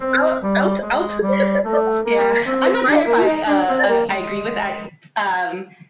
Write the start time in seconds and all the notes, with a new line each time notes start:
0.00 C4
0.41 G3
0.80 G#3
1.21 G3
1.63 A3
2.04 A#3
2.45 C4
2.86 D4
3.05 A#3
3.25 D#4
3.46 D4
3.67 C4
3.87 A#3
4.07 G#3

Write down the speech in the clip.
out, out, out." yeah, I'm not sure if I uh, uh, I agree with that, um,